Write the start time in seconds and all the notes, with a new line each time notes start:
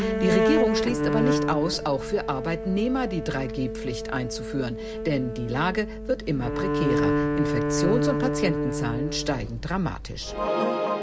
0.00 A3
0.87 D3
1.72 A3
6.40 D3